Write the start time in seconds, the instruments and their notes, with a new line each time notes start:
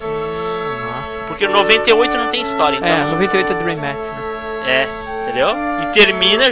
0.00 bassoon A3, clarinet A4, oboe C#5, flute E5
1.38 bassoon D3, clarinet F#4, oboe A4, flute D5
1.87 bassoon D4, clarinet A4, oboe D5, flute F#5
2.34 bassoon C#4, oboe E5, flute A5
2.80 bassoon D4, oboe D5, flute F#5
3.31 bassoon D3
3.75 bassoon A3, oboe C#5, flute E5
5.05 flute G5
5.48 bassoon D4, oboe D5, flute F5
5.97 bassoon A3, oboe C#5, flute E5
6.20 clarinet G4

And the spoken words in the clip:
Hum, massa. Porque o 98 não tem história, então... é, 98 é Dream Match, né? É, entendeu? E termina